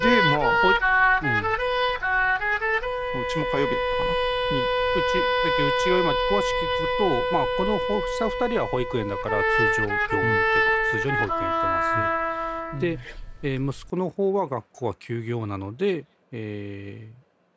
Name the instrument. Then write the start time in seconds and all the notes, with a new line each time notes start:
oboe
0.00 B4
0.40 A#4
0.80 F#4
1.23 G#4
1.42 A4
1.58 B4
2.01 F#4
2.39 G#4
2.60 A4
2.81 B4
9.27 A4
9.88 G#4
10.08 A4
11.06 G#4
11.27 E4